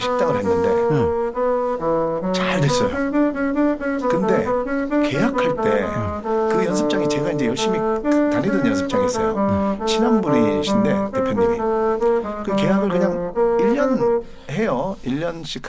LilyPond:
\new Staff \with { instrumentName = "bassoon" } { \time 4/4 \tempo 4 = 135 b4 ais2 b4 | e4 fis4 b8 cis'8 d'8 cis'8 | d'8 cis'8 b8 a8 b8 cis'8 d'8 cis'8 | b8 a8 gis4 a4 d4~ |
d4 a4 d'4 cis'4 | b8 a8 g4 a4 d4 | g4 c'8 ais8 a4 ais8 gis8 | g4 f4 ais4 c'8 ais8 | }